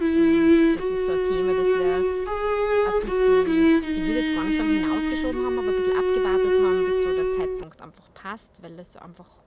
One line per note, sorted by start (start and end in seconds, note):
0.00 0.76 E4
0.78 2.26 F#4
2.26 3.02 G#4
3.07 3.45 F#4
3.46 3.81 E4
3.81 5.32 D#4
5.32 7.60 F#4